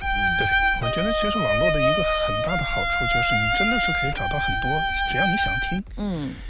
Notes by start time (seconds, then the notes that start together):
0.00 G5
0.81 D#5
2.48 F5
4.16 G5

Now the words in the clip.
嗯对，我觉得其实网络的一个很大的好处就是，你真的是可以找到很多，只要你想听，嗯，